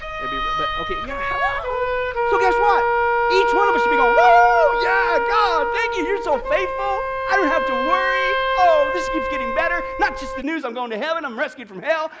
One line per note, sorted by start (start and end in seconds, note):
0.00 1.07 D#5
1.08 1.62 C#5
1.63 2.14 B4
2.14 6.43 A#4
6.44 10.43 C5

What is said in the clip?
it'd be, but okay, yeah, hello. So guess what? Each one of us should be going, woo, yeah, God, thank you. You're so faithful. I don't have to worry. Oh, this keeps getting better. Not just the news, I'm going to heaven, I'm rescued from hell.